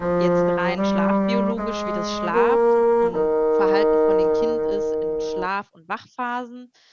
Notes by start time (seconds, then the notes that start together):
0.00 F3
0.76 G3
1.57 G#3
2.32 A#3
3.13 D#3